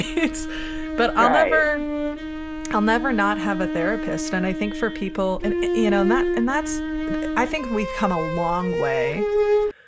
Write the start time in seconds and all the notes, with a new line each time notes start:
0.00 D#4
1.64 D4
2.16 D#4
5.41 F4
6.48 D#4
7.56 C5
8.60 A#4
9.15 G#4